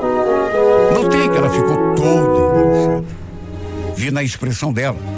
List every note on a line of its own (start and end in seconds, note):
0.00 0.24 B3
0.00 0.26 D#4
0.00 0.50 F#4
0.00 1.00 D#5
0.24 0.49 A#3
0.24 0.51 C#4
0.51 0.76 G#3
0.51 1.00 B3
0.51 1.51 G#4
0.76 1.01 F#3
1.00 1.51 F3
1.00 2.00 C#4
1.00 1.26 C#5
1.27 1.50 B4
1.50 1.75 F#3
1.50 2.51 F#4
1.50 2.00 A4
1.75 1.99 E3
1.99 2.49 D#3
1.99 3.02 B3
1.99 2.51 B4
2.52 3.02 E3
2.52 3.03 E4
2.52 3.02 G#4